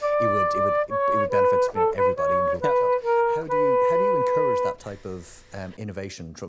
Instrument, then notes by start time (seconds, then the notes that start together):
saxophone
0.00 D5
0.87 C#5
1.28 B4
1.73 A4
1.96 B4
2.14 C#5
2.60 B4
3.01 A#4
3.47 B4